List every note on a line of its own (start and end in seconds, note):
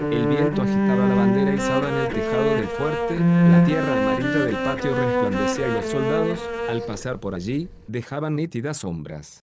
0.00 0.52 D3
0.52 1.57 G3
1.57 1.83 C4
1.83 2.10 A#3
2.12 2.63 A3
2.63 3.16 A#3
3.18 3.69 F3
3.69 4.21 C4
4.21 4.48 D4
4.51 4.78 C4
4.79 5.32 B3
5.32 5.56 C4
5.56 5.82 A#3
5.82 6.35 A3
6.35 6.88 A#3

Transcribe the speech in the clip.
El viento agitaba la bandera izada en el tejado del fuerte, la tierra amarilla del patio resplandecía y los soldados, al pasar por allí, dejaban nítidas sombras.